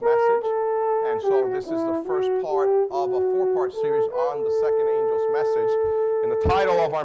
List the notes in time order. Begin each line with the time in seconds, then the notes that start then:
0.01 A#4
0.42 A4
1.23 G4
1.42 F#4
1.66 E4
2.04 F#4
2.48 G4
2.90 F#4
3.73 A4
4.11 B4
4.31 A4